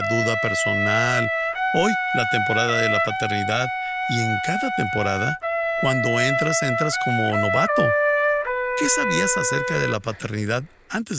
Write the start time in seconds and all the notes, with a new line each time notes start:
0.00 E5
1.54 F#5
2.68 E5
3.08 F#5
5.42 E5
6.92 F#5
7.31 E5
7.67 D5
8.45 B4